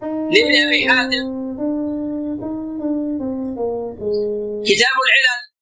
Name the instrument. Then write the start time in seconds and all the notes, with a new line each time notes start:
tuba
0.01 D#4
0.40 D4
0.81 C4
1.57 D4
2.41 D#4
2.79 D4
3.19 C4
3.56 A#3
3.99 G#3